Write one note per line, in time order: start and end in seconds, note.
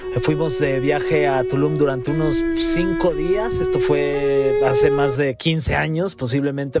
0.00 2.05 F#4
2.05 3.09 E4
3.10 4.12 F#4
4.12 5.15 G#4